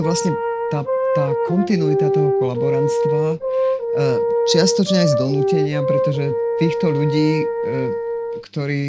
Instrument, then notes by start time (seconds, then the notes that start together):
horn
0.00 A#4
0.85 C5
1.27 A#4
1.48 F4
1.69 G4
2.53 A#4
3.40 C5
3.79 A#4
4.85 D5
5.27 G4
5.71 C5
6.13 A#4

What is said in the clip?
vlastne tá, tá kontinuita toho kolaborantstva, e, čiastočne aj z donútenia, pretože týchto ľudí e, ktorí